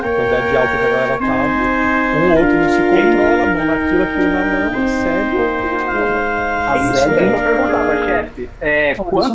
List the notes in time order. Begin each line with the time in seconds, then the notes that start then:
0.00 A#3 A#4 C#5 G5
1.18 C4 D#4 C5 G#5
2.35 D4 F4 A#4 F5
3.55 D#4 G5
4.13 D4
4.73 C4 C5
5.36 A#3
5.87 G#3 F5
7.07 A#3 D4 A#4
7.68 G#4